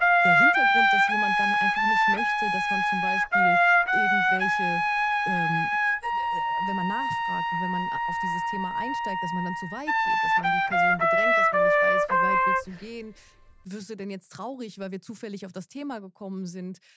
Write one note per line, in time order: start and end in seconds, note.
0.00 0.54 F5
0.54 1.08 G5
1.08 1.75 G#5
1.75 2.16 A5
2.16 3.27 G#5
3.31 3.86 F5
3.86 4.39 F#5
4.39 6.01 G#5
6.01 9.86 A#5
9.86 10.41 A5
10.43 10.70 G5
10.71 10.98 F5
10.99 11.53 E5
11.53 12.08 D5
12.10 12.65 C5